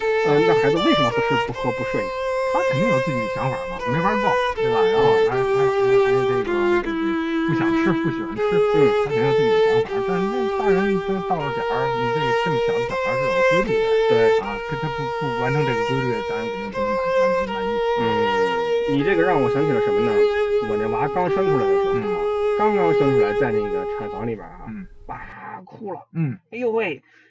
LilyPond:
\new Staff \with { instrumentName = "violin" } { \time 4/4 \tempo 4 = 79 a'4 d''8 ais'8 c''2~ | c''4 b'4 a'4 g'4~ | g'8 f'8 e'2 gis'4 | a'4 g'2 ais'4~ |
ais'4 c''4 a'4 ais'4~ | ais'2 c''4 ais'4~ | ais'4 gis'2. | g'4 gis'2. | }